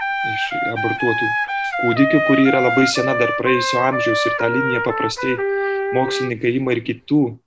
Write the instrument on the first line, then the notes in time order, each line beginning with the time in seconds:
trumpet
0.00 G5
0.50 F5
0.75 G5
0.98 G#5
1.47 G5
1.72 F5
1.96 D#5
2.44 F5
2.94 D5
3.44 C5
3.91 D5
4.39 A#4
4.88 A4
5.16 B4
5.37 G4